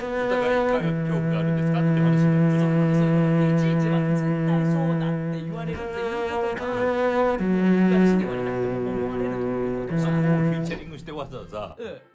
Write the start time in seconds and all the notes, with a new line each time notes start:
0.00 B3
0.80 E3
5.75 A#3
6.58 B3
7.39 F#3
8.23 B2
9.89 E3